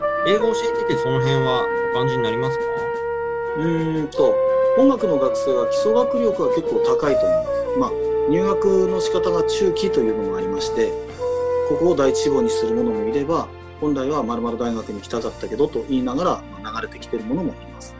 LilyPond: \new Staff \with { instrumentName = "horn" } { \time 4/4 \tempo 4 = 145 d''4 ais'2.~ | ais'1~ | ais'2 c''2 | cis''2.~ cis''8 b'8 |
ais'4 dis''4 cis''8 b'8 a'4~ | a'1~ | a'2. b'4~ | b'4 a'2. | }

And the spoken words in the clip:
英語を教えててその辺はお感じになりますか？うーんと、本学の学生は基礎学力は結構高いと思います。まあ、入学の仕方が中期というのもありまして、ここを第一志望にする者もいれば、本来は〇〇大学に来たかったけどと言いながら、まあ、流れてきている者もいます。